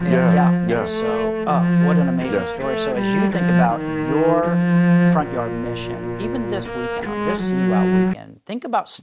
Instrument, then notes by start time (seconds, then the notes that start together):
cello
0.00 F3
0.74 A3
1.46 F3
2.23 A#3
2.62 A3
2.95 G3
3.33 F3
3.68 D#3
4.45 F3
5.20 A#2
6.65 A#3
7.05 G#3
7.39 F#3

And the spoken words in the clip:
Yeah, Yeah. yeah. Yeah. And so, oh, what an amazing Yeah. story. So, as you think about your front yard mission, even this weekend, on this CWOW weekend, think about Mm-hmm.